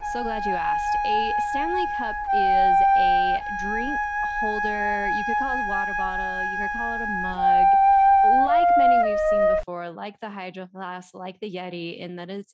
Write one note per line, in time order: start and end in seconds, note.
0.00 2.26 G#5
2.26 3.38 G5
3.38 7.34 G#5
7.36 8.48 G5
8.48 9.03 F5
9.03 9.59 D#5